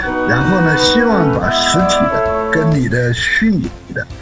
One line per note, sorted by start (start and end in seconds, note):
0.00 0.71 B2
0.00 1.06 D#4
0.00 1.38 F#4
0.00 1.41 B4
0.71 1.05 B3
1.06 1.38 A3
1.06 1.38 C#4
1.38 2.07 G#3
1.38 2.07 B3
1.38 2.78 E4
1.38 1.73 E5
1.73 2.07 D5
2.08 2.78 A3
2.08 2.77 C#5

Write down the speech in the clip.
然后呢，希望把实体的跟你的虚拟的